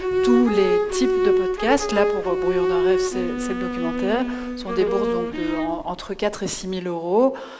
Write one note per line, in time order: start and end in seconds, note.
0.00 0.44 F#4
0.45 0.89 G#4
0.90 1.56 F#4
1.57 1.67 G#4
1.67 1.78 A4
1.78 2.22 G#4
2.24 3.11 F#4
3.11 4.66 B3
4.68 4.78 A#3
4.78 4.87 G#3
4.87 5.31 A#3
5.33 5.77 D#4